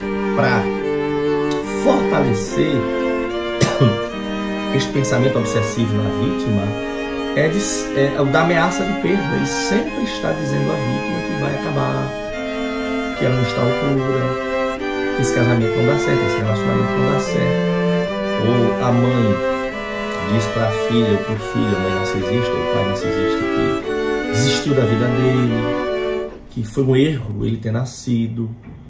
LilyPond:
<<
  \new Staff \with { instrumentName = "violin" } { \time 4/4 \tempo 4 = 73 ais'4 a'4 ais'4 c''4 | d''4 dis''4 c''8 cis''8 dis''4~ | dis''2 f''4 g''4 | gis''2. f''4~ |
f''4 e''4 g''4 f''4 | e''4 d''2 e''4~ | e''2 fis''4 d''4 | e''4 fis''4 e''4 d''4 | }
  \new Staff \with { instrumentName = "violin" } { \time 4/4 g'4. fis'8 g'4 f'4~ | f'4 dis'2 gis'4~ | gis'2. ais'4 | c''2 dis''2 |
d''4 c''4 g'4 a'8 b'8 | c''2 b'4 c''4 | d''2 cis''4 b'4 | a'8 g'8 fis'8 gis'8 a'8 g'8 fis'4 | }
  \new Staff \with { instrumentName = "viola" } { \time 4/4 d'2. c'4 | ais2 gis8 ais8 c'4 | cis'4 dis'4 cis'2 | dis'2. c'4 |
g'2 d'8 e'8 f'4 | g'4 a'4 g'2 | b'4 a'4 fis'2 | e'4 a8 b8 cis'4 d'8 fis'8 | }
  \new Staff \with { instrumentName = "cello" } { \time 4/4 g4 d4 g4 a4 | ais4 g4 gis2 | ais4 c'4 cis'4 ais4 | gis2. a4 |
b4 c'4 b4 a4 | g4 f4 g4 c'4 | gis4 a4 ais4 b4 | cis'4 d'4 a4 b8 a8 | }
>>